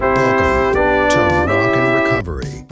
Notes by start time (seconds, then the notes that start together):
0.00 C4 E4 G4 C5
0.73 B3 D4 D5
1.12 F4
1.45 C#4 E4 G4 E5